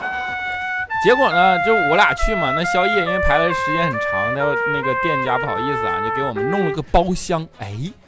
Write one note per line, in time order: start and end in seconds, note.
0.00 0.88 F#5
0.88 1.30 A5
1.30 2.18 F5
2.18 2.61 E5
2.62 3.05 F5
3.05 3.49 D5
3.49 3.93 C5
3.93 4.37 D5
4.39 4.82 A#4
4.82 5.26 C5
5.26 5.46 A#4
5.46 6.34 A4
6.35 6.79 G4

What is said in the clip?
结果呢，就我俩去嘛，那宵夜因为排了时间很长，那那个店家不好意思啊，就给我们弄了个包厢。哎，